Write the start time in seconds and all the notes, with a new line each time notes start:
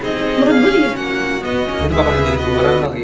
0.00 C4 D#4 G#4 D#5
0.48 C#4 F5
0.95 A#3 F#4 F#5
1.40 B3 D#5
1.64 A#3 C#4
1.90 G#3 G#4 B4 E5
2.14 A#3
2.35 B3 F#4 D#5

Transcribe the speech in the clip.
menurut gue iya Itu bakal menjadi bumerang kali